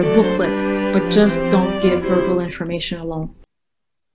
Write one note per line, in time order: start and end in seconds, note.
0.00 0.40 F#3
0.00 0.21 A3
0.00 0.41 A4
0.00 0.21 D5
0.21 1.20 D4
0.21 0.40 C5
0.40 1.01 G3
0.40 1.80 G4
0.40 1.20 B4
1.01 1.21 F3
1.20 1.43 E3
1.20 1.80 C4
1.20 1.62 C5
1.43 1.61 F3
1.61 1.81 G3
1.61 2.02 D5
1.80 2.01 F2
1.80 2.02 B3
1.80 2.00 F4
2.00 2.44 C3
2.00 2.42 G3
2.00 2.40 E4
2.00 2.42 C5